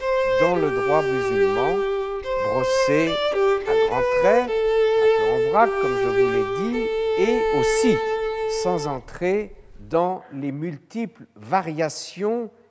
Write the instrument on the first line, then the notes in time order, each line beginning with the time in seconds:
violin
0.00 C5
0.54 G4
2.23 C5
3.06 D5
3.33 G4
3.65 A4
3.91 B4
4.47 A4
5.59 G4
6.72 A4